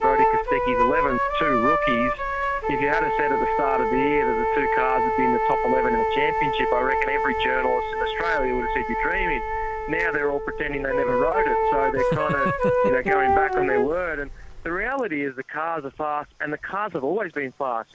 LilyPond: \new Staff \with { instrumentName = "flute" } { \time 4/4 \tempo 4 = 138 a'4 b'4. cis''8 d''4~ | d''4 cis''4 a'2~ | a'1~ | a'1~ |
a'1~ | a'1~ | a'4 b'4 a'4. b'8 | cis''4 b'4 g'4 fis'8 gis'8 | }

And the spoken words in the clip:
Brodie Kostecki's eleventh, two rookies. if you had a said at the start of the year that the two cars would be in the top 11 in the championship, I reckon every journalist in Australia would have said you're dreaming. Now they're all pretending they never rode it, so they're kind of, you know, going back on their word. And the reality is the cars are fast, and the cars have always been fast.